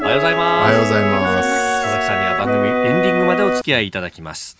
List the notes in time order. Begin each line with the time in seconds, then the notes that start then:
0.00 C#4 G#4 C#5 E5
0.65 B3
1.23 A#3 F#4 F#5
1.83 E5
2.43 B3 B4 D#5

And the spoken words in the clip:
おはようございます。おはようございます。佐々木さんには番組エンディングまでお付き合いいただきます。